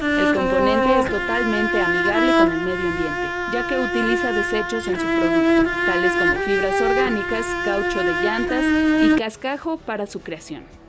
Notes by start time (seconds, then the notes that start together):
0.00 D4
0.35 C4
1.07 F4
2.13 E4
2.47 F4
4.95 E4
5.65 F4
6.35 G4
7.07 F4
8.48 D#4